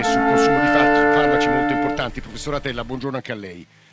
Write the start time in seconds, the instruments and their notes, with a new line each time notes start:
0.00 bassoon A3, clarinet C#4, oboe A4, flute F5
0.54 bassoon D3, clarinet D4